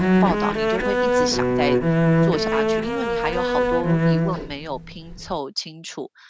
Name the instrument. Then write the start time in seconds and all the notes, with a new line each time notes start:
cello
0.00 F#3
0.30 G#3
0.54 A3
0.81 B3
1.31 B2
1.81 E3
2.35 A3
2.83 A#3
3.33 B3
3.84 E3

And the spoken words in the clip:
报道，你就会一直想再做下去，因为你还有好多疑问没有拼凑清楚，